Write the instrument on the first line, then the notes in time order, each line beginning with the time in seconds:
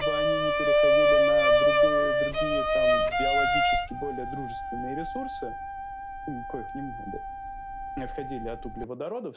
violin
0.00 D5
2.33 D#5
3.11 F5
3.87 G5